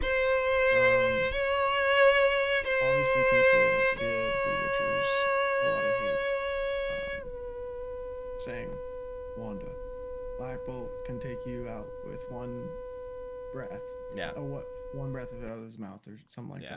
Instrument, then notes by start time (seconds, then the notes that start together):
violin
0.02 C5
1.32 C#5
2.64 C5
3.97 C#5
7.22 B4